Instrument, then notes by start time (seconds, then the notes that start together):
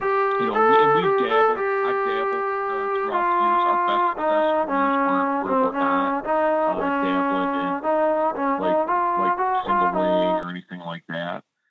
trombone
0.00 G4
0.54 A4
1.02 G4
1.29 A4
1.56 G4
3.12 F4
4.17 D#4
4.67 C#4
5.46 C4
5.71 C#4
6.24 D#4
6.79 C#4
7.82 D#4
8.35 C#4
8.61 D#4
8.87 F4
9.37 F#4
9.68 F4
9.93 D#4